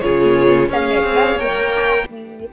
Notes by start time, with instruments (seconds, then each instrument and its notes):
0.00 cello C#3, viola F4, violin G#4 C#5
0.68 cello C#4, viola G#4, violin C#5 F5
1.03 cello C4
1.35 cello A#3, viola A#4, violin G5